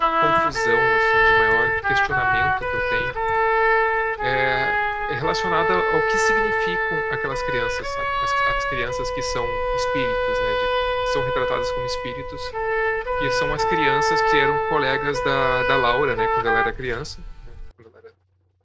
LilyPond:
\new Staff \with { instrumentName = "oboe" } { \time 4/4 \tempo 4 = 115 e'4 a'2~ a'8 g'8 | fis'4 b'4 a'2 | gis'2 a'2~ | a'2 b'4 cis''4~ |
cis''4 b'2.~ | b'1 | a'4 b'4 a'2~ | a'4 b'2 a'8 g'8 | }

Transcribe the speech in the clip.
confusão, assim, de maior questionamento que eu tenho, é, é relacionado ao que significam aquelas crianças, sabe? As, as crianças que são espíritos, né? De, são retratadas como espíritos, que são as crianças que eram colegas da, da Laura, né? Quando ela era criança, né, quando ela era-